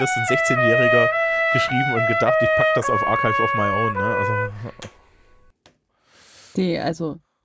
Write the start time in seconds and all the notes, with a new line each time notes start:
0.00 F#5
0.28 E5
0.56 D#5
1.12 E5
1.68 F#5
1.96 E5
2.25 D#5
2.82 C#5
3.95 B4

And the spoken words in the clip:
das ein 16-Jähriger geschrieben und gedacht, ich pack das auf Archive of my own, ne? Also Die, also,